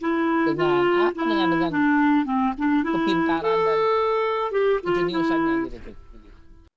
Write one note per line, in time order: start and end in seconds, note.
0.00 0.56 E4
0.56 1.12 F4
1.15 1.70 E4
1.70 2.25 D4
2.25 2.53 C4
2.58 2.83 D4
2.83 3.40 E4
3.41 4.51 A4
4.51 4.80 G4
4.83 5.10 F4
5.10 5.67 E4